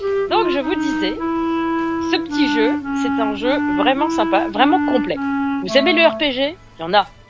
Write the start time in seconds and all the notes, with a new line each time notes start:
0.00 G4
0.29 F4
0.59 D#4
1.16 E4
2.27 D4
2.80 C#4
3.39 D4
3.95 E4
4.53 D4
5.12 C#4
5.65 A3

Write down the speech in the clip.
donc je vous disais, ce petit jeu, c'est un jeu vraiment sympa, vraiment complet. Vous aimez le RPG Il y en a.